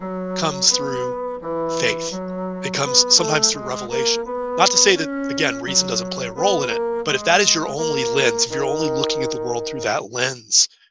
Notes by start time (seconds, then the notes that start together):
0.00 F#3
0.68 B3
1.41 E3
2.10 F#3
2.83 B3
3.16 A3
3.53 G#3
3.89 A#3
4.24 B3
4.93 C#4
5.66 F#3
6.35 B3
6.69 A#3
7.06 G#3
7.76 A#3
8.49 D#3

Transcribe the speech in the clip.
comes through faith. It comes sometimes through revelation. Not to say that, again, reason doesn't play a role in it, but if that is your only lens, if you're only looking at the world through that lens,